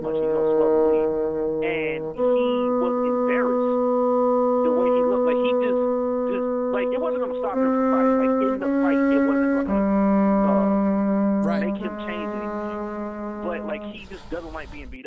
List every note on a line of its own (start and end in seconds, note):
0.00 2.14 D#3
2.14 7.50 B3
7.51 8.58 C4
8.58 9.65 C#4
9.66 11.79 G3
11.79 13.93 G#3